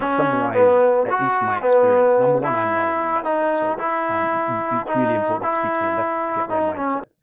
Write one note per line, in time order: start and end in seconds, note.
0.00 0.53 C#4
0.53 1.07 B3
1.10 1.61 F#4
1.61 2.42 B3
2.43 3.24 E4
3.24 3.78 D#4
3.78 4.86 E4
4.86 5.40 D#4
5.42 6.49 E4
6.49 6.76 D#4
6.76 7.03 C#4